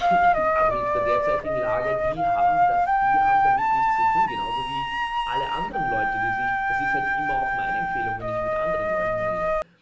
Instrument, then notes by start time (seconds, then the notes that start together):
flute
0.00 F5
0.34 D#5
0.69 D5
1.43 D#5
2.15 F5
2.85 G5
3.57 A5
4.27 A#5
5.72 G5
8.20 D#5